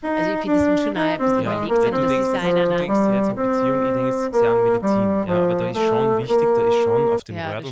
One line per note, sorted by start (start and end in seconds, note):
0.02 0.46 D#4
0.46 0.94 D4
0.95 1.18 D#4
1.18 1.42 C4
1.44 1.68 G#3
1.68 1.91 A#3
1.91 2.39 C4
2.41 2.87 F3
2.87 3.35 G3
3.35 4.31 C4
4.32 4.80 A#3
4.81 5.26 G3
5.26 5.73 F3
5.73 6.21 A3
6.27 7.20 A#3